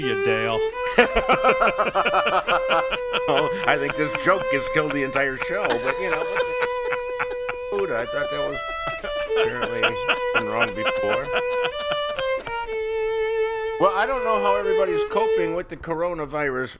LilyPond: \new Staff \with { instrumentName = "violin" } { \time 4/4 \tempo 4 = 123 g'4 a'8 b'8 c''2 | d''4 c''4 b'2 | c''2. b'4~ | b'1~ |
b'8 d''4 e''4 d''8 a'8 b'8~ | b'2 c''4 b'4 | d''4 c''8 ais'8 a'2~ | a'4 b'4 a'8 gis'8 a'4 | }